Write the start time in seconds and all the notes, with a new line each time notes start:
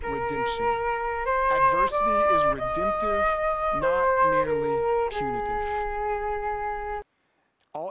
0.02 A#4
1.25 C5
1.91 D5
2.57 D#5
3.81 C5
4.46 A#4
5.11 G#4